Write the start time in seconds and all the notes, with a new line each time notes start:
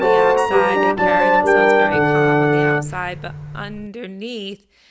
0.00 A3 F#4 C5 A5
0.36 A#5
0.49 G3 G4 B4
0.74 D4
0.96 F#3 D4 D5 A5
1.18 C5
1.42 G3 A#4 G5
1.90 D3 A4 F#5